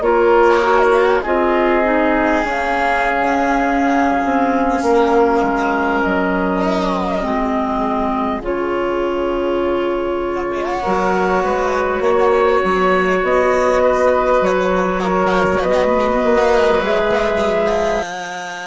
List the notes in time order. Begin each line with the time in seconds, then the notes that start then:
0.00 A#3 F4 A#4 C#5
0.61 F#4
1.22 C4 F4 G#4 D#5
1.83 D#4
2.43 C#4 F5
4.24 C4
4.82 A#3 A#4
5.42 G#3
6.02 F#3 D#5
7.21 G#3 C4 G#4
8.40 C#3 F4 C#5
10.82 F#3 F#4 A#4
11.43 G#3 B4
12.00 A#3 C#5
12.63 F#3
13.22 B3 D#5
13.83 B4
14.41 F#3 C#5
15.03 A#4
15.61 B3 B4 D#5
16.23 A#3
16.82 G#3 G#4 E5